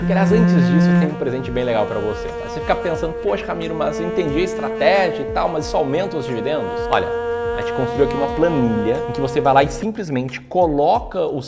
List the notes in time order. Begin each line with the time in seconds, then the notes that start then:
0.00 F3
1.09 A#3
3.28 A3
5.44 A#3